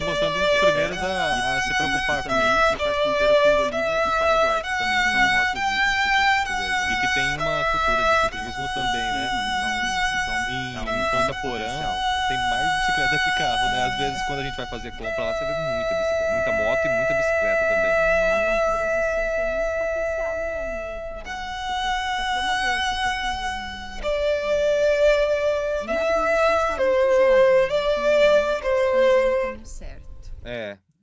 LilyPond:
\new Staff \with { instrumentName = "violin" } { \time 4/4 \tempo 4 = 65 d''4 fis''4. e''8 d''4 | e''4 fis''4 g''4 fis''4 | e''4 fis''2~ fis''8. e''16~ | e''16 fis''2.~ fis''8.~ |
fis''16 e''2.~ e''8.~ | e''2. fis''4~ | fis''2 d''2 | e''4 c''4 d''4 c''4 | }